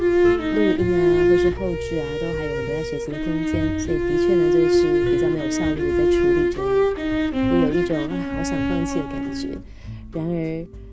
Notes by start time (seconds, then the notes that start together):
0.00 F4
0.38 D#4
0.77 F4
1.56 A#4
3.11 D#4
3.87 F4
5.37 D#4
5.78 F4
6.56 G4
6.97 D#4
7.31 C4
7.71 F4
7.91 D#4
8.08 C#4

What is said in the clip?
录音啊，或是后制啊，都还有很多要学习的空间，所以的确呢，就是比较没有效率的在处理这样，也有一种啊好想放弃的感觉。然而，